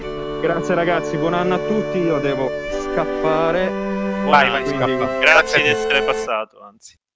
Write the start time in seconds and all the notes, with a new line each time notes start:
0.00 D3 A3 F#4 D5
2.69 B3 D4 G4
3.58 G3 G4 B4
4.47 C4 C5 E5
5.38 A3 A4 F#5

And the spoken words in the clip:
Grazie ragazzi, buon anno a tutti, io devo scappare. Vai, vai, quindi... Grazie, Grazie di essere passato, anzi.